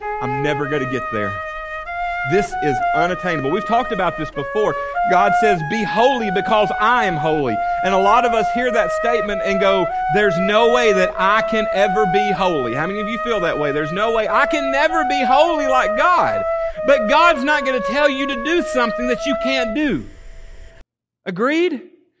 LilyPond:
\new Staff \with { instrumentName = "flute" } { \time 4/4 \tempo 4 = 97 gis'4 dis''2 f''4 | fis''8 f''8 dis''2 cis''4 | f''4 gis''4 fis''2 | f''2 dis''4 e''4 |
fis''8 e''8 dis''4 e''4 fis''4 | dis''2. e''4 | fis''4 dis''4 e''4 dis''4 | cis''2 dis''4 e''4 | }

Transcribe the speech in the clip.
I'm never going to get there. This is unattainable. We've talked about this before. God says, be holy because I am holy. And a lot of us hear that statement and go, there's no way that I can ever be holy. How many of you feel that way? There's no way I can never be holy like God. But God's not going to tell you to do something that you can't do. Agreed?